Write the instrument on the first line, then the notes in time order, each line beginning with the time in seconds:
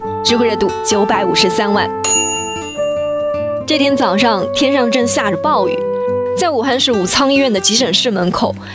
horn
0.00 A4
2.74 D5
3.68 C#5
5.53 B4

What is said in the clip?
知乎热度九百五十三万。这天早上，天上正下着暴雨。在武汉市武昌医院的急诊室门口，